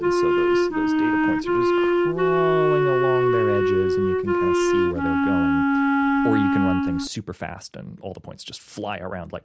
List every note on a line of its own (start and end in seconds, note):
0.00 0.70 F4
0.70 1.41 D#4
1.44 2.14 F4
2.14 4.24 F#4
4.24 4.94 F4
4.94 7.06 C#4